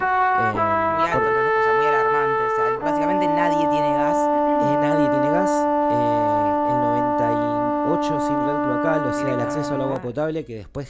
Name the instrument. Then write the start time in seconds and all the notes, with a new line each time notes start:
trombone
0.00 F#4
0.56 E4
1.10 A4
2.80 D4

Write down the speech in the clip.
Eh, Muy por- altos, los nu- o sea, muy alarmantes. O sea, básicamente nadie tiene gas. eh, nadie tiene gas. eh, el 98 sin red cloacal, o sea, el acceso al agua potable que después